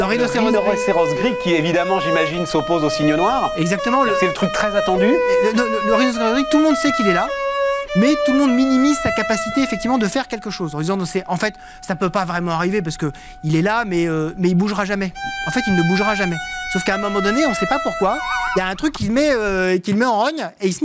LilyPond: \new Staff \with { instrumentName = "violin" } { \time 4/4 \tempo 4 = 103 b'2. cis''4 | dis''2~ dis''8 cis''4 dis''8~ | dis''8 b'4 cis''4 dis''4 e''8~ | e''8 cis''4 d''4 e''4.~ |
e''4. fis''2~ fis''8~ | fis''1~ | fis''2 g''2 | fis''4 e''2 fis''4 | }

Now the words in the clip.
Le rhinocéros gris. rhinocéros gris, qui évidemment, j'imagine, s'oppose au signe noir. exactement C'est le truc très attendu. Le, le- le rhinocéros gris, tout le monde sait qu'il est là, mais tout le monde minimise sa capacité effectivement de faire quelque chose en disant en fait ça peut pas vraiment arriver parce que il est là, mais euh, mais il bougera jamais. En fait, il ne bougera jamais. Sauf qu'à un moment donné, on ne sait pas pourquoi. Il y a un truc qui le met euh, met en rogne et il se